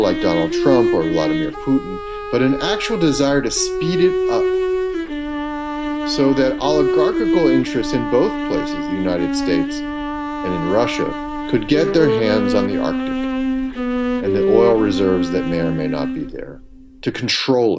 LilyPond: \new Staff \with { instrumentName = "viola" } { \time 4/4 \tempo 4 = 118 dis'4 f'4 dis'4 gis'4~ | gis'2. fis'4~ | fis'4.~ fis'16 e'16 d'2~ | d'4 fis'4 e'4 d'4~ |
d'2 cis'4 d'4~ | d'2. g8 a8 | b4 c'2 b4 | g4 c'2. | }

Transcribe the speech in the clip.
like Donald Trump or Vladimir Putin, but an actual desire to speed it up so that oligarchical interests in both places, the United States and in Russia, could get their hands on the Arctic and the oil reserves that may or may not be there, to control